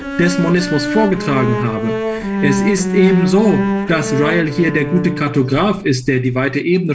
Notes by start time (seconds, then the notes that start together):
0.00 C#4
0.57 D4
1.14 G#3
1.66 A3
2.22 G3
2.79 F#3
3.32 G3
3.88 A3
4.43 D3